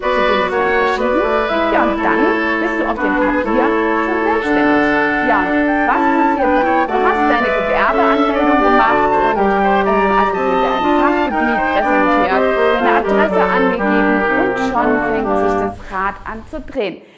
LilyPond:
<<
  \new Staff \with { instrumentName = "flute" } { \time 4/4 \tempo 4 = 122 d''4 fis''4 d''4 e''8 d''8 | cis''2 b'4 cis''4~ | cis''4 fis''2~ fis''8 g''8 | a''4 g''4 fis''4 e''4~ |
e''4 fis''8 g''8 a''4 g''4 | ais''4 a''2 g''4~ | g''8 f''8 dis''4 f''8 dis''8 d''8 c''8 | ais'2 a'4 g'4 | }
  \new Staff \with { instrumentName = "oboe" } { \time 4/4 b'4 cis''4 b'2 | a'2 fis'8 gis'8 a'4~ | a'1~ | a'4 b'8 cis''8 d''2 |
e''4 d''4. c''8 ais'8 c''8 | d''4 dis''4. f''8 ais'8 c''8 | d''4 c''4. ais'8 a'4 | g'2 fis'4 d'4 | }
  \new Staff \with { instrumentName = "clarinet" } { \time 4/4 fis'2. e'4~ | e'2 d'4 e'4~ | e'4 d'2. | e'4 d'8 e'8 fis'8 d'8 b'4 |
a'4. g'8 fis'4 g'4~ | g'2 f'4 dis'4 | d'4 g'4 f'8 g'8 a'4 | d'4 dis'8 c'8 a8 ais16 c'16 ais4 | }
  \new Staff \with { instrumentName = "bassoon" } { \time 4/4 b4 ais4 b8 a8 gis4 | a2 b4 a4~ | a4 d2 d'4 | cis'4 b4 a4 gis4 |
cis'4 d'4 d4 g4~ | g4 c'4 d'4 dis'4 | b4 c'8 ais8 a8 g8 fis4 | g4 c4 d4 g,4 | }
>>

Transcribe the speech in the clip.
zu Bundesland verschieden. Ja, und dann bist du auf dem Papier schon selbstständig. Ja, und was passiert dann? Du hast deine Gewerbeanmeldung gemacht und äh, also hier dein Fachgebiet präsentiert, deine Adresse angegeben und schon fängt sich das Rad an zu drehen.